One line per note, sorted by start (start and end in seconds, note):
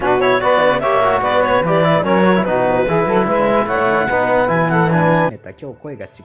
0.00 0.40 B2
0.00 0.19 D4
0.00 0.39 F#4
0.00 0.20 B4
0.20 0.41 E4
0.20 0.40 C#5
0.40 0.82 B3
0.40 0.81 F#4
0.40 0.80 B4
0.40 0.80 D5
0.80 1.21 A#3
0.80 1.02 G4
0.80 1.21 C#5
0.80 1.21 E5
1.03 1.65 F#4
1.21 1.62 B3
1.21 2.03 B4
1.21 1.42 D5
1.43 1.63 C#5
1.63 2.03 E3
1.63 1.83 G4
1.63 2.03 D5
1.83 2.03 E4
2.03 2.43 F#3
2.03 2.23 C#4
2.03 2.44 A#4
2.03 2.44 C#5
2.24 2.34 F#4
2.35 2.45 E4
2.44 2.86 B2
2.44 2.87 D#4
2.44 2.86 F#4
2.44 3.25 B4
2.86 3.06 E3
2.86 4.10 E4
2.86 3.06 G#4
3.06 3.26 F#3
3.06 3.26 A4
3.26 3.66 G#3
3.26 3.65 B4
3.26 3.67 E5
3.65 4.07 A3
3.65 4.06 C#5
3.65 4.49 F#5
4.08 4.48 B3
4.08 4.47 D#4
4.08 4.69 B4
4.47 5.29 E3
4.47 4.87 E4
4.47 4.69 G#5
4.69 4.91 A4
4.69 4.90 F#5
4.91 5.29 D4
4.91 5.29 B4
4.91 5.29 G#5